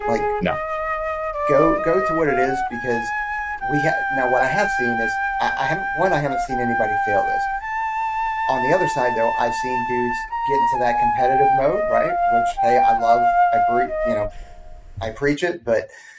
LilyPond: \new Staff \with { instrumentName = "flute" } { \time 4/4 \tempo 4 = 134 gis'4 dis''2 d''4 | dis''4 f''8 fis''8 gis''2 | g''1~ | g''2 f''8 g''4.~ |
g''4 a''2.~ | a''2. ais''4 | gis''4 g''4 dis''4 f''4 | g''4 f''2 dis''4 | }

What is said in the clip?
Like No. go go to what it is because we have now. What I have seen is I, I haven't one. I haven't seen anybody fail this. On the other side, though, I've seen dudes get into that competitive mode, right? Which, hey, I love, I breathe, you know, I preach it, but,